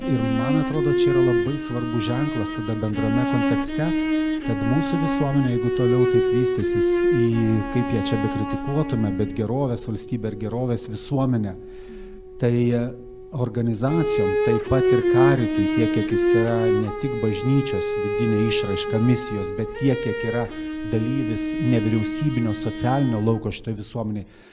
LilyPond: \new Staff \with { instrumentName = "viola" } { \time 4/4 \tempo 4 = 82 c'4 f'4 dis'2 | cis'4 dis'4 cis'4. fis'8~ | fis'4 f'4 cis'2~ | cis'4 fis'2.~ |
fis'2. gis'4 | fis'8 f'8 dis'4 f'8 fis'8 gis'4~ | gis'2. ais'4 | dis'1 | }